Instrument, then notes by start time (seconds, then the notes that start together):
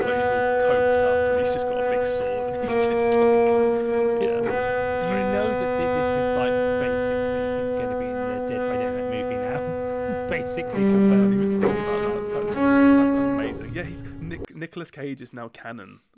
double bass
0.00 B3
2.68 A#3
4.48 B3
10.73 G3
11.66 G#3
12.54 C#4